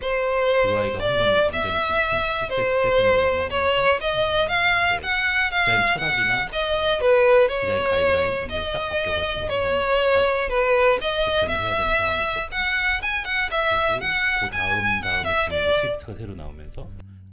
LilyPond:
\new Staff \with { instrumentName = "violin" } { \time 4/4 \tempo 4 = 120 c''2 d''4 e''4~ | e''4 c''2 cis''4 | dis''4 f''4 fis''4 f''4 | fis''4 dis''4 b'4 cis''4~ |
cis''4 dis''2 cis''4~ | cis''4 b'4 dis''4 e''4~ | e''4 fis''4 gis''8 fis''8 e''4 | fis''4 gis''4 fis''8 e''8 d''4 | }